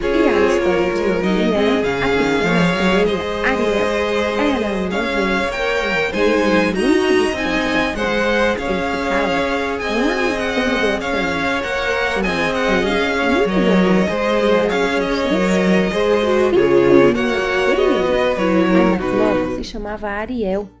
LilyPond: <<
  \new Staff \with { instrumentName = "violin" } { \time 4/4 \tempo 4 = 98 cis''2 dis''4 f''4~ | f''4 dis''2. | f''4 g''4 gis''4 ais''4 | gis''4 fis''4 f''2 |
gis''4 fis''4 f''4 fis''4 | gis''8 fis''8 f''4 dis''2 | f''8 dis''2~ dis''8 cis''4 | fis''4 dis''4 cis''4 b'4 | }
  \new Staff \with { instrumentName = "violin" } { \time 4/4 gis'4 ais'4. gis'4. | cis''4 c''2. | cis''2 c''4 dis''4~ | dis''4 c''4 cis''2 |
dis''2 cis''2 | dis''4. cis''4. c''4 | cis''2 c''4 gis'4 | cis''4. b'4 ais'8 fis'4 | }
  \new Staff \with { instrumentName = "viola" } { \time 4/4 f'2 dis'8 c'8 cis'4 | gis'1~ | gis'4 ais'4 dis'4 fis'4 | dis'4 gis'2.~ |
gis'2. ais'4 | gis'2 ais'4 gis'4~ | gis'4 ais'4 gis'8 fis'8 f'4 | fis'2 e'4 dis'4 | }
  \new Staff \with { instrumentName = "cello" } { \time 4/4 cis'8 c'8 ais8 gis8 fis8 gis8 cis8 dis8 | f8 fis8 gis2. | cis'4 ais4 gis4 dis'4 | c'4 gis4 cis'2 |
c'2 cis'4 ais4 | c'4 cis'4 fis4 gis4 | cis'4 fis4 gis4 cis4 | ais4 b4 fis4 b,4 | }
>>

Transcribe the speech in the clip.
E a história de hoje é A Pequena Sereia Ariel. Era uma vez um reino muito distante da terra. Ele ficava lá no fundo do oceano tinha um rei muito bondoso que morava com suas filhas, cinco meninas bem lindas. A mais nova se chamava Ariel.